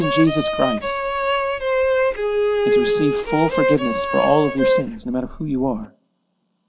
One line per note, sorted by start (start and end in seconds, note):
0.00 0.26 C#5
0.26 0.80 D#5
0.81 1.60 C#5
1.60 2.14 C5
2.16 3.24 G#4
3.25 3.50 A#4
3.50 3.77 C5
3.77 4.57 C#5
4.57 4.84 C5